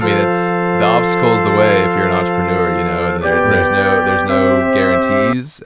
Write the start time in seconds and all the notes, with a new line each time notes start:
0.00 F3 A4 C5 F5
3.21 B3 G4 D5 G5
4.27 C4 C5 E5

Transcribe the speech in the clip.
mean, it's the obstacle is the way if you're an entrepreneur, you know, and there, right. there's no, there's no guarantees.